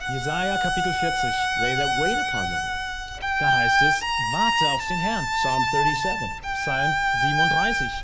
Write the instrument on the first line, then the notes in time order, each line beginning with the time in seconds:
violin
0.00 F#5
3.21 G5
4.01 A#5
4.79 A5
6.43 G5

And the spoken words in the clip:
Jesaja Kapitel 40. They that wait upon the Lord. Da heißt es, warte auf den Herrn. Psalm 37. Psalm 37.